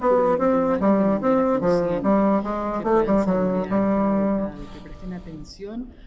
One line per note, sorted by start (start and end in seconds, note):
0.00 0.38 B3
0.38 0.79 C4
0.80 1.20 G3
1.20 1.60 C4
1.60 2.01 F3
2.03 2.43 G3
2.43 2.83 G#3
2.83 3.03 A3
3.06 3.25 G3
3.25 3.66 F#3
3.69 4.51 G3